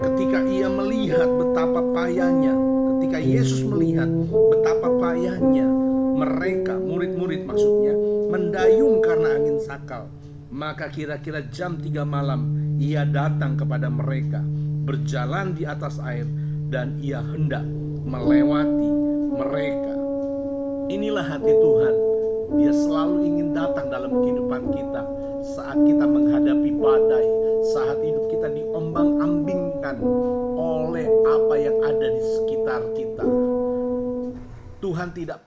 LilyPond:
\new Staff \with { instrumentName = "tuba" } { \time 4/4 \tempo 4 = 56 c'4 b4 c'4 c8 e8 | a8 b8 c'4 fis4 gis4 | a4 d2.~ | d1~ |
d4 d'4 cis'2 | a4 d'4 cis'8 b8 cis'4 | d'4 a2 d'8 cis'8 | b4 a2 b4 | }